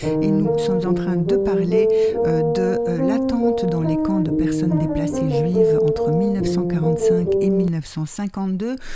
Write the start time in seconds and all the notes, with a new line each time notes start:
0.02 D#3
0.44 A#3
0.84 F3
1.26 G3
1.70 A3
2.14 A#3
2.97 C4
3.39 A#3
3.83 D#4
4.27 D#3
4.70 D#4
4.88 D4
5.12 C4
5.30 A#3
5.53 A3
5.95 A#3
6.39 F3
6.82 A#3
6.99 A3
7.25 G3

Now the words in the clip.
et nous sommes en train de parler euh, de euh, l'attente dans les camps de personnes déplacées juives entre 1945 et 1952.